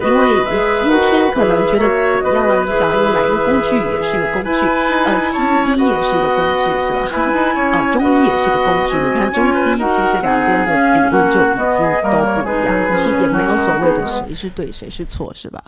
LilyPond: <<
  \new Staff \with { instrumentName = "flute" } { \time 4/4 \tempo 4 = 135 dis''4 e''4 fis''4 e''4~ | e''4 dis''4 e''2~ | e''2 gis''2 | a''8. gis''16 fis''2. |
gis''2 fis''2 | gis''2 fis''2 | f''4 fis''4 dis''4. cis''8 | b'2 ais'4 gis'8 ais'16 b'16 | }
  \new Staff \with { instrumentName = "oboe" } { \time 4/4 b'1 | cis''4 b'2.~ | b'4 gis'4 b'2 | cis''4 dis''2. |
b'4 cis''4 dis''2~ | dis''4 cis''8 b'8 ais'4 gis'4~ | gis'4 fis'4. gis'8 ais'4 | gis'2 fis'2 | }
  \new Staff \with { instrumentName = "clarinet" } { \time 4/4 fis'4 gis'4 fis'4 gis'4 | fis'2 gis'2~ | gis'2 e'2~ | e'4 fis'2. |
e'2 fis'2~ | fis'4 f'4 fis'4 dis'4 | cis'2 b4 ais4 | dis'4 cis'2 dis'8 b8 | }
  \new Staff \with { instrumentName = "bassoon" } { \time 4/4 b4 gis4 dis4 e4 | ais4 b4 e2~ | e2 e'4 dis'4 | cis'4 b2. |
e'8 dis'8 cis'4 b2 | c'4 cis'4 dis'4 c'4 | cis'4 ais4 b4 g4 | gis8 fis8 f8 cis8 fis8 gis8 b8 gis8 | }
>>